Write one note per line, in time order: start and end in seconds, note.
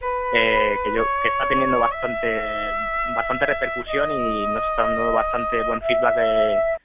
0.01 0.97 B4
0.97 1.91 C#5
1.91 3.84 E5
3.86 5.80 D#5
5.81 6.77 E5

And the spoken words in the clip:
eh, que yo que está teniendo bastante bastante repercusión y nos está dando bastante buen feedback de